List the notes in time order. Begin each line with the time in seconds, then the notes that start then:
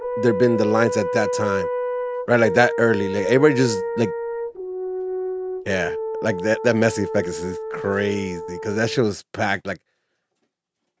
0.00 B4
2.27 A#4
4.55 F#4
5.64 A4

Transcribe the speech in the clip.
there been the lines at that time, right? Like that early. Like everybody just like, yeah, like that that Messi effect is, is crazy because that shit was packed like